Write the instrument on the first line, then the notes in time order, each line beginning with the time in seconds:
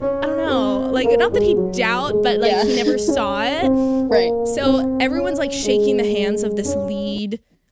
tuba
0.00 C#4
0.49 C4
1.03 A#3
1.31 G#3
1.55 F#3
2.07 G#3
3.07 C#4
3.61 C4
4.09 A#3
4.63 C4
5.14 C#4
5.63 G#3
6.65 C#4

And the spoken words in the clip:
I don't know, like not that he doubt, but like Yeah. he never saw it. Right. So everyone's like shaking the hands of this lead,